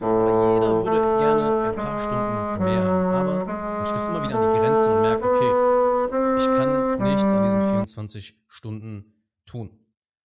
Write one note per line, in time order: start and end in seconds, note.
0.00 0.85 A2
0.85 1.72 A3
1.76 2.58 G#3
2.58 3.45 F#3
3.46 4.31 G#3
4.31 5.18 A3
5.21 6.08 B3
6.11 6.98 C4
6.98 7.84 G3